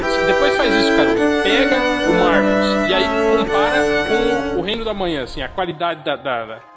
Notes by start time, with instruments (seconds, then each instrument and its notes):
0.00 bassoon E4, cello G4, horn B4, violin G5
0.57 bassoon C#4, cello E4, horn A4
1.15 bassoon D4, cello D4, violin F#5
1.47 bassoon C#4
1.72 bassoon B3, horn B4
2.05 bassoon A3
2.30 bassoon G3, violin E5
2.89 bassoon A3, cello C#4, horn A4
3.46 bassoon D3, cello D4, violin F#5
4.07 cello C#4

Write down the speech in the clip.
se- Depois faz isso, Caruso. Pega o Marvels e aí compara com o, o Reino da Manhã, assim, a qualidade da, da- da-